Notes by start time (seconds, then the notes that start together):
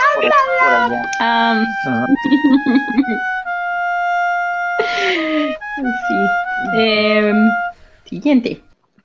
0.00 D#5
0.45 F5
0.87 G5
2.14 A#5
2.55 G#5
3.01 F#5
3.44 F5
5.14 D#5
5.59 G#5
5.83 F#5
6.01 F5
6.44 F#5
6.66 F5
6.86 D#5
7.29 F5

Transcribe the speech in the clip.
Ajá. sí. Em, siguiente.